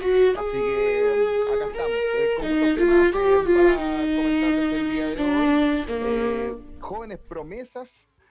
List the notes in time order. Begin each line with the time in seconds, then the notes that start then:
0.00 F#4
0.35 G#4
1.74 A#4
2.42 D#4
2.78 F4
3.13 G4
3.45 F4
3.77 D#4
5.17 D4
5.88 A#3